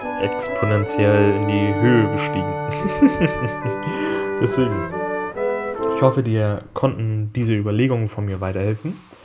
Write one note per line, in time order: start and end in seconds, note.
0.00 0.44 B3
0.00 0.45 D4
0.00 0.65 B4
0.00 0.21 G#5
0.22 0.42 F#5
0.42 0.90 C#4
0.42 0.86 E4
0.42 0.83 E5
0.65 3.62 A4
0.83 4.47 D4
0.83 2.74 F#5
0.90 1.72 D4
1.72 2.78 D3
2.78 3.63 F#3
2.78 3.61 D5
3.61 4.48 G3
3.61 4.91 G4
3.61 4.67 B4
4.49 4.70 F#3
4.49 4.90 E4
4.70 4.90 E3
4.70 4.91 C5
4.90 5.33 F#3
4.90 5.33 D4
4.90 5.33 A4
4.90 5.33 D5
5.34 5.77 G#3
5.34 5.77 B3
5.34 5.74 B4
5.34 5.74 E5
5.74 6.20 A3
5.74 6.20 C4
5.74 6.17 E4
5.74 6.17 A4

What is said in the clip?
exponentiell in die Höhe gestiegen. Deswegen, ich hoffe, dir konnten diese Überlegungen von mir weiterhelfen.